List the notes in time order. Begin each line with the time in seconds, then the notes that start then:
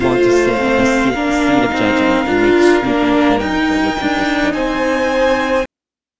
0.00 A3 F4 C5 F5
0.57 C4
1.13 A#3 D4 A#4
1.68 C4 D#4
2.25 D4 F4
2.84 A#3 D4
3.38 D#4 G5
4.00 D4
4.53 C4 C5 G#5